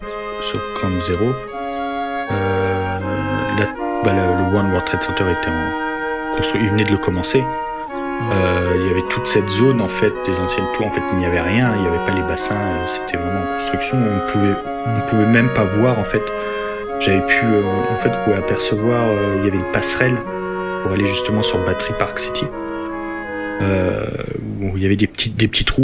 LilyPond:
<<
  \new Staff \with { instrumentName = "flute" } { \time 4/4 \tempo 4 = 80 dis''2 f''4 g''4 | gis''4 f''4 g''2~ | g''4. ais''4 gis''4 ais''8~ | ais''4. gis''2 fis''8~ |
fis''4. f''4 fis''4 f''8~ | f''8 dis''2 f''4 fis''8 | f''8 dis''4. cis''2 | dis''2 cis''4 b'4 | }
  \new Staff \with { instrumentName = "oboe" } { \time 4/4 c''2 cis''2 | c''4 ais'2.~ | ais'2~ ais'8 cis''4. | b'8 cis''8 ais'8 dis''4 cis''8 b'8 ais'8~ |
ais'8 c''4 cis''4 dis''4 cis''8~ | cis''4. c''4 cis''4.~ | cis''4 c''4 gis'4 ais'4 | b'2 ais'8 gis'4. | }
  \new Staff \with { instrumentName = "clarinet" } { \time 4/4 gis'2. ais'4 | dis'4 f'4 dis'2~ | dis'2~ dis'8 f'4 fis'8~ | fis'2~ fis'8 f'4 fis'8~ |
fis'4. gis'2~ gis'8~ | gis'8 ais'4 gis'2 fis'8 | ais'8 fis'8 dis'8 gis'16 fis'16 f'4 fis'4~ | fis'4 gis'8 fis'8 e'4 dis'4 | }
  \new Staff \with { instrumentName = "bassoon" } { \time 4/4 gis2 cis'4 ais4 | c'4 d'4 dis'2 | dis4. dis'4 cis'8 b8 ais8 | gis8 fis4 b4 cis'4 fis8~ |
fis8 dis'4 cis'4 c'4 cis'8~ | cis'8 fis4 gis4 cis'4 ais8 | fis8 dis8 gis4 cis4 fis4 | b8 ais8 gis2. | }
>>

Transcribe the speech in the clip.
sur Camp Zero. La, bah, le One World Trade Center était en, construit, il venait de le commencer. Euh, il y avait toute cette zone en fait des anciennes tours. En fait, il n'y avait rien. Il n'y avait pas les bassins. Euh, c'était vraiment en construction. On pouvait, on pouvait même pas voir en fait. J'avais pu, euh, en fait, vous pouvez apercevoir. il y avait une passerelle pour aller justement sur Battery Park City. où il y avait des petits, des petits trous.